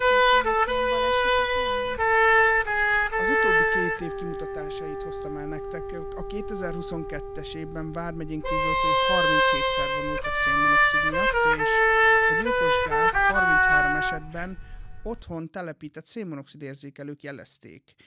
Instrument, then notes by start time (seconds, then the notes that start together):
oboe
0.00 B4
0.44 A4
0.66 B4
1.98 A4
2.65 G#4
3.11 A4
3.99 G4
8.43 C5
10.23 D5
11.12 C5
11.33 A#4
11.57 A4
12.44 B4
12.89 A4
13.13 G4
13.33 F#4